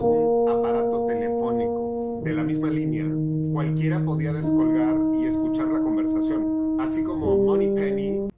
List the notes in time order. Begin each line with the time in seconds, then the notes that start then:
0.00 A#3
2.22 D#3
4.42 D#4
7.24 G3